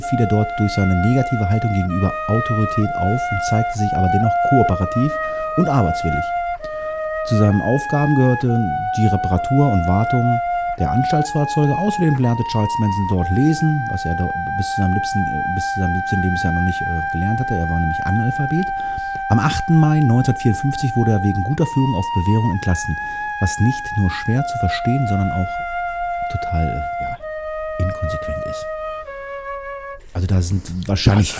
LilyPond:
\new Staff \with { instrumentName = "flute" } { \time 4/4 \tempo 4 = 64 f''2 dis''4 f''4 | fis''8 f''8 dis''4 f''4 dis''4 | gis''4 fis''4 f''4. fis''8 | gis''4 ais''4 g''2~ |
g''1~ | g''2. ais''4 | gis''2 f''2~ | f''4 dis''2 cis''4 | }